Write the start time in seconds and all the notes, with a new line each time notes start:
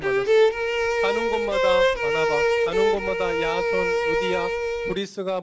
0.02 G4
0.26 A4
0.51 A#4
1.50 C5
1.95 A#4
2.72 A4
2.97 A#4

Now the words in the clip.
만났습니다. 가는 곳마다 바나바, 가는 곳마다 야손, 루디아, 브리스가